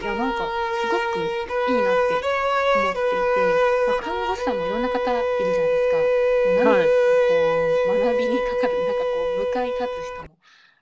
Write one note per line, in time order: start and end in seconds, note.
0.00 1.46 A#4
1.48 2.22 B4
2.22 2.94 C#5
2.94 4.01 B4
4.01 4.38 A#4
4.38 10.23 B4